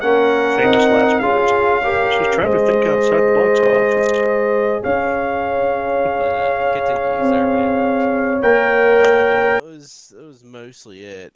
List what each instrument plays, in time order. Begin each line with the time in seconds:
0.00 tuba A#3, trombone C#4, horn A#4, trumpet F#5
0.61 tuba C4, trombone D#4
1.19 tuba C#4, trombone F4, horn G#4, trumpet F5
1.83 trombone G4, horn A#4
2.40 tuba G#3, trombone G#4, horn C5, trumpet D#5
4.83 tuba C#4, horn C#5, trumpet F5
7.21 tuba C4
8.42 tuba A#3, trombone A#4, trumpet G5